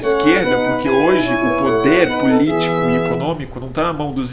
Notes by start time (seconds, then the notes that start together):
0.00 A3 C#4 C#5 F#5
0.42 B3 D#4 B4
0.83 E4 G#5
1.05 D#4
1.22 C#4 C#5
1.46 B3
1.63 A3 F#5
2.05 B3 D#4 B4
2.27 A4
2.45 E3 B3 G#4 E5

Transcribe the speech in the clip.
esquerda porque hoje o poder político e econômico não está na mão dos